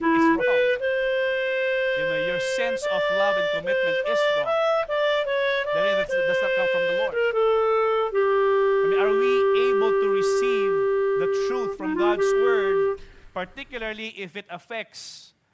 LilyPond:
\new Staff \with { instrumentName = "clarinet" } { \time 4/4 \tempo 4 = 148 e'4 b'4 c''2~ | c''2. d''4~ | d''4 c''4 d''4 e''4 | d''4 cis''4 d''4 c''4~ |
c''4. ais'8 a'2 | g'1~ | g'1~ | g'4 dis'8 f'8 g'2 | }